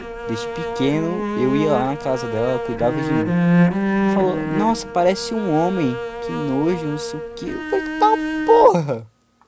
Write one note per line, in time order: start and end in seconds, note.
0.00 0.92 A#3
0.92 1.85 G#3
1.85 2.79 A#3
2.80 3.26 D#3
3.26 3.72 F3
3.72 4.18 G3
4.22 4.68 D#3
4.68 7.47 A#3
7.47 8.65 D#4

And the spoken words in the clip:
Desde pequeno eu ia lá na casa dela, ela cuidava de mim. Falou, nossa, parece um homem, que nojo, não sei o que. Eu falei, tá porra.